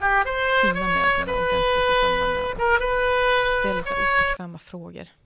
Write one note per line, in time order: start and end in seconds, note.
0.00 0.25 G4
0.25 0.74 C5
0.74 1.25 C#5
1.26 2.55 B4
2.58 2.79 A#4
2.79 3.82 B4
3.85 4.36 C#5